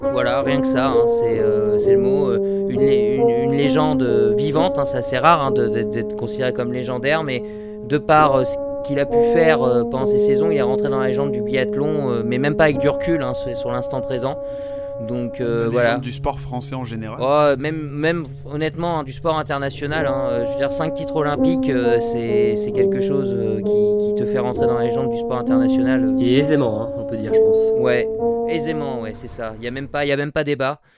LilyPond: \new Staff \with { instrumentName = "tuba" } { \time 4/4 \tempo 4 = 66 cis'8 c'8 ais8 gis8 g4 gis8 ais8 | c'8 gis8 cis'4 gis2~ | gis4 cis'4 ais4 gis4~ | gis2 cis'2~ |
cis'4 cis2.~ | cis2 cis'4. c'8 | ais8 gis8 g4 gis4 ais4 | c'4 cis'4 a4 ais4 | }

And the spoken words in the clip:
Voilà, rien que ça, hein, c'est euh, le mot. une, une, une, légende vivante, hein, c'est assez rare hein, d'être considéré comme légendaire, mais de par ce qu'il a pu faire euh, pendant ces saisons. Il est rentré dans la légende du biathlon, euh, mais même pas avec du recul, hein, sur l'instant présent. Donc euh, voilà. du sport français en général. Oh, même, même honnêtement, hein, du sport international. Hein, je veux dire, 5 titres olympiques, c'est quelque chose qui, qui, te fait rentrer dans la légende du sport international. Et aisément, on peut dire, je pense. Ouais, aisément, ouais, c'est ça. Il n'y a, même pas, même pas débat.